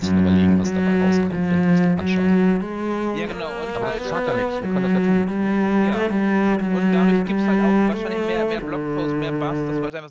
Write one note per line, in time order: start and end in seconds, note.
0.01 0.64 F#2
0.64 1.30 F#3
1.32 1.98 F3
1.99 2.60 F#3
2.60 3.26 G#3
3.32 3.97 A#3
3.97 4.62 B3
4.62 5.27 F#3
5.27 5.93 G3
5.93 6.10 A3
6.10 6.59 G3
6.60 7.26 F#3
7.27 7.92 G3
7.92 8.58 A3
8.61 9.90 D3